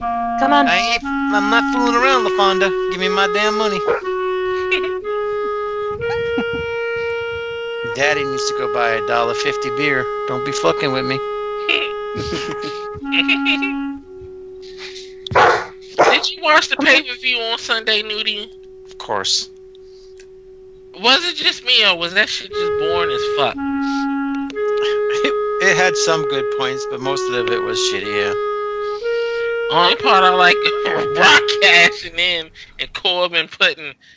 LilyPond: \new Staff \with { instrumentName = "clarinet" } { \time 4/4 \tempo 4 = 60 ais4 cis'4 fis'4 gis'4 | fis'4 gis'4 ais'2 | gis'1~ | gis'4 cis'4 fis'2~ |
fis'1~ | fis'2~ fis'8 gis'4 cis'8~ | cis'8 gis'2~ gis'8 fis'4 | gis'4 ais'4 gis'2 | }